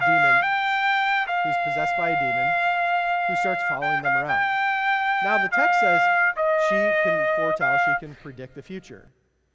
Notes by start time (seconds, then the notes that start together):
0.00 F5
0.42 G5
1.27 F5
3.81 G5
4.03 F5
4.28 G5
5.51 F5
6.36 D#5
7.59 F5